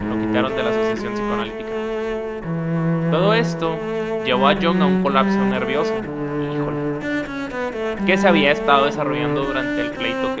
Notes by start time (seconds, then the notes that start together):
0.00 A2
0.48 A3
0.99 G#3
1.46 A3
2.43 E3
3.63 A3
4.32 G3
4.58 F#3
5.08 G3
5.55 A3
6.05 D3
7.01 D4
7.26 C#4
7.50 B3
7.73 A3
7.98 G3
8.45 A3
8.94 D3
9.44 D4
9.95 C4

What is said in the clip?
lo quitaron de la Asociación Psicoanalítica. Todo esto llevó a Jung a un colapso nervioso, híjole, que se había estado desarrollando durante el pleito que